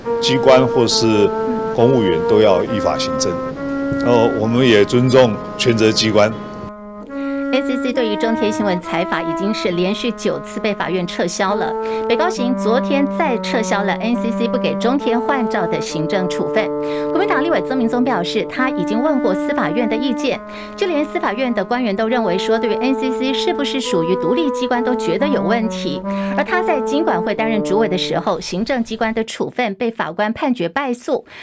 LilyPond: \new Staff \with { instrumentName = "bassoon" } { \time 4/4 \tempo 4 = 68 ais4 a4 ais4 c'4 | cis'4 gis2. | cis'4 dis'4 e'4 gis4~ | gis4 a4 g4 fis4 |
g4 a4 d2~ | d4 d'2 gis4~ | gis4 a2 b4 | a8 g8 fis8 g8 a4 d4 | }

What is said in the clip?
机关或是公务员都要依法行政。”哦，我们也尊重权责机关。NCC 对于中天新闻裁罚已经是连续九次被法院撤销了。北高行昨天再撤销了 NCC 不给中天换照的行政处分。国民党立委曾明宗表示，他已经问过司法院的意见，就连司法院的官员都认为说，对于 NCC 是不是属于独立机关都觉得有问题。而他在经管会担任主委的时候，行政机关的处分被法官判决败诉，